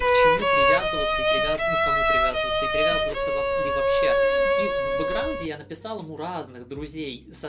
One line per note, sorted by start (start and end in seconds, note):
0.00 0.39 B4
0.41 0.79 C#5
0.79 1.57 D#5
1.58 2.32 E5
2.32 3.10 D#5
3.13 5.45 C#5